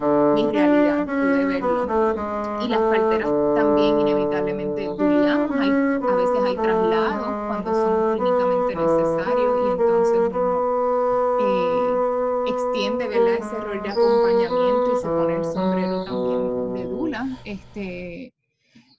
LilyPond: \new Staff \with { instrumentName = "bassoon" } { \time 4/4 \tempo 4 = 112 d4 d'4 cis'4 b8 a8 | gis4 a4 d2~ | d4~ d16 d'4 cis'4 b8.~ | b16 a4 gis4 a4 b8.~ |
b16 e4 b4 ais4 b8.~ | b1~ | b8 ais8 gis4 ais4 b4 | e4 fis4 b,2 | }